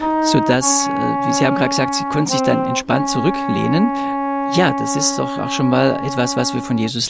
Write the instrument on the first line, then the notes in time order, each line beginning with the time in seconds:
saxophone
0.00 D#4
0.57 C#4
2.26 C4
2.84 C#4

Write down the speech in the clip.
so dass, äh, wie Sie haben gerade gesagt, sie konnten sich dann entspannt zurücklehnen. Ja, das ist doch auch schon mal etwas, was wir von Jesus